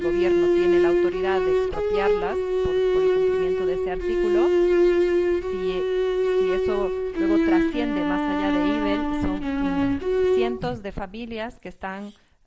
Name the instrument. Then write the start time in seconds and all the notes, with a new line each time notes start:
viola
0.00 F4
1.12 F#4
1.73 G#4
2.29 F#4
4.00 F4
5.41 F#4
7.15 E4
7.72 D4
9.41 C#4
10.01 F#4